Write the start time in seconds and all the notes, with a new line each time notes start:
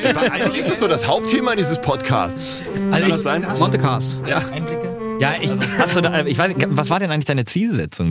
0.00 D4
0.37 C4
0.77 A#3
1.16 A3
1.55 B3
1.90 C4
2.70 G3
3.48 C3
4.26 C4
4.60 A#3
4.98 A3
5.40 G3
5.75 F3
6.52 G3